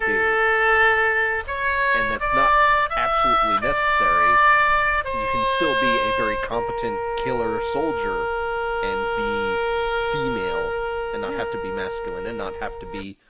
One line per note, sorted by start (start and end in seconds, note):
0.00 1.43 A4
1.47 2.19 C#5
2.19 2.89 D5
2.89 3.61 E5
3.61 5.04 D5
5.04 6.49 C5
6.51 13.02 A#4